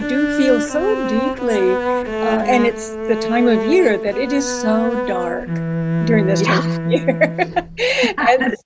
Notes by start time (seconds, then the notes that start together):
0.00 D4
0.68 C4
1.37 B3
2.05 A3
2.40 G#3
2.70 A3
4.11 B3
5.46 E3